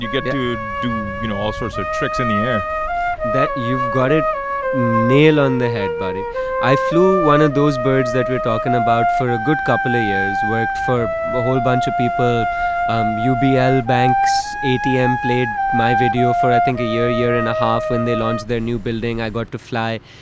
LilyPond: \new Staff \with { instrumentName = "flute" } { \time 4/4 \tempo 4 = 104 cis''2. dis''4~ | dis''4 f''8 dis''8 cis''4 dis''8 cis''8 | c''4 ais'2 c''4 | d''4 dis''2 f''4 |
g''2. e''4 | f''1 | g''4 gis''2 g''4 | f''4 dis''2. | }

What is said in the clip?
You get Yeah. to do you know all sorts of tricks in the air. That you've got it nail on the head, buddy. I flew one of those birds that we're talking about for a good couple of years. Worked for a whole bunch of people. Um, UBL Banks ATM played my video for I think a year, year and a half when they launched their new building. I got to fly